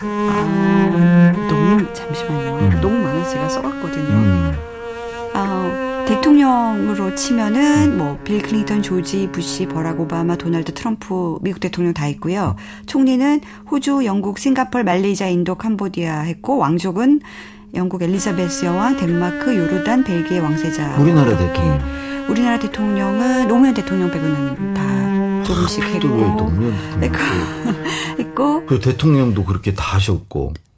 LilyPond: \new Staff \with { instrumentName = "cello" } { \time 4/4 \tempo 4 = 66 gis8 g8 f8 gis8 ais4 c'4 | cis'4 ais4 c'4 cis'4~ | cis'4 cis2. | gis1~ |
gis1 | cis'4 d'4 dis'4 c'4 | cis'4 c'4 cis'4 g4 | gis4 dis2. | }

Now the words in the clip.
아, 너무 잠시만요. 음. 너무 많아서 제가 써왔거든요. 음. 아, 대통령으로 치면은 음. 뭐빌 클린턴, 조지 부시, 버락 오바마, 도널드 트럼프 미국 대통령 다 있고요. 총리는 호주, 영국, 싱가폴, 말레이시아, 인도, 캄보디아 했고 왕족은 영국 엘리자베스 여왕, 덴마크, 요르단, 벨기에 왕세자. 우리나라 이렇게. 대통령. 우리나라 대통령은 노무현 대통령 빼고는 다 조금씩 아, 했고. 왜 노무현 대통령 했고. 그 대통령도 그렇게 다 하셨고.